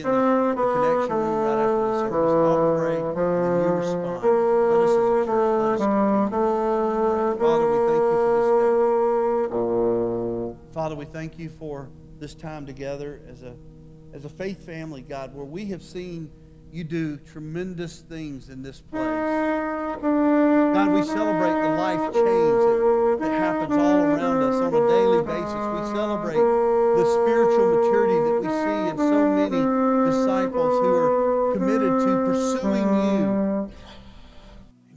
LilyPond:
\new Staff \with { instrumentName = "bassoon" } { \time 4/4 \tempo 4 = 57 c'8 b8 a4 e4 f4 | ais4 a8 g8 a4 ais4~ | ais4 ais,4 dis2~ | dis1~ |
dis2 dis'4 d'4 | dis'4 ais4 dis'8 d'8 c'8 ais8 | gis4 ais2 dis'8 d'8 | c'4 b4 c'4 g4 | }